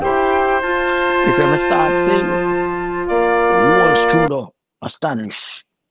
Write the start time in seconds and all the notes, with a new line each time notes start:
0.00 E4 G4 C5 G5
0.61 F4 A5
1.86 F3
3.06 A#3 D5 F5